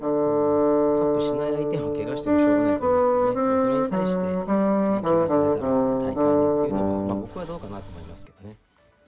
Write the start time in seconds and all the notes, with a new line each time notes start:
0.00 D3
2.24 D4
2.80 B3
3.34 C4
3.90 F#3
4.46 G3
5.02 E3
5.27 D3
5.59 C3
6.14 D3
6.68 G2